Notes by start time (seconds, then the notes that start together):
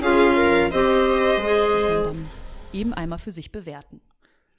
0.00 C#4 F4 G#4 F5
0.36 A#4
0.70 C4 G4 C5 D#5
1.36 G#3
1.43 G#4